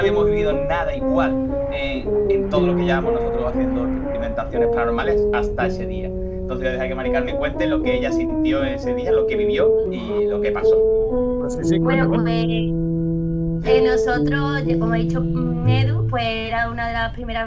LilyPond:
\new Staff \with { instrumentName = "tuba" } { \time 4/4 \tempo 4 = 119 gis4 cis'4 c'4 cis'4 | gis8 g8 f4 ais4 c'4 | cis'4 ais4 gis4 fis4~ | fis2 b8 cis'8 dis'8 b8 |
e'8 dis'8 cis'8 b8 a8 gis8 a8 fis8 | gis4 a4 b4 e4~ | e2. a4 | d4 e2 a,4 | }